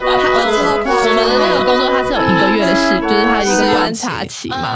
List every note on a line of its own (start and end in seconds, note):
0.00 0.39 B3
0.00 0.43 F#4
0.00 0.84 B4
0.00 0.42 D#5
0.42 0.86 G#3
0.42 0.86 G#4
0.42 0.85 E5
0.84 1.29 A#3
0.84 2.13 F#4
0.84 1.27 C#5
0.84 1.03 F#5
1.03 1.25 E5
1.28 2.16 B3
1.28 2.14 B4
1.28 2.13 D#5
2.13 2.57 C4
2.13 3.43 E4
2.13 2.57 A4
2.13 2.57 G#5
2.57 3.00 C#4
2.57 3.01 G#4
2.57 3.01 E5
3.00 3.43 A3
3.00 3.44 C#5
3.00 3.87 F#5
3.44 3.87 B3
3.44 3.87 D#4
3.44 3.66 B4
3.66 3.87 A4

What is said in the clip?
他呃，我我们的那个工作他是有一个月的试，就是他一个观察期期嘛。